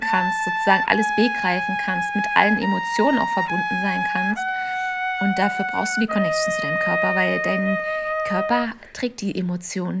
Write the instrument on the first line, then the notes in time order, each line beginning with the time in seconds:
trumpet
0.00 A5
0.88 G#5
2.60 A#5
3.47 G#5
4.35 F#5
6.08 D#5